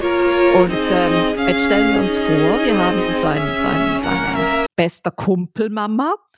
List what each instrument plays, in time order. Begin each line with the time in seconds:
0.00 cello A#3, viola F4, violin A#4 C#5
0.67 cello C4, viola D#4, violin G#4 D#5
1.35 cello C#4, viola C#4, violin F5
1.99 viola D#4, violin D#5
2.68 cello C4
3.34 cello C#4, viola C#4, violin E5
4.02 cello A#3, violin A#4 F#5
4.34 violin E5